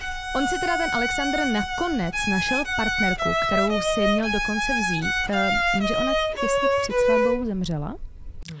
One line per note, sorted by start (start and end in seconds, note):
0.00 2.12 F#5
2.12 2.65 G#5
2.65 3.18 F#5
3.18 3.69 E5
3.69 4.22 D#5
4.22 5.01 G#5
5.01 5.28 F#5
5.32 5.80 F5
5.80 6.33 D#5
6.36 6.89 C#5
6.90 7.43 B4